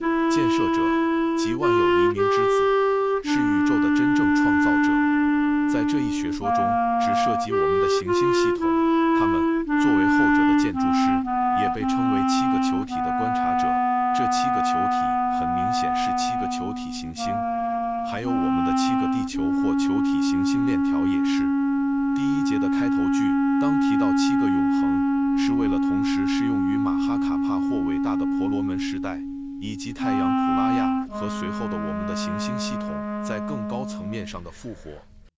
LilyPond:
\new Staff \with { instrumentName = "clarinet" } { \time 4/4 \tempo 4 = 56 e'4. f'8 g'4 d'4~ | d'2 ais4 g'8 f'8 | e'4 d'4 c'8 b8 c'4 | b1 |
ais4 c'4 cis'2~ | cis'1~ | cis'1 | c'4 gis2. | }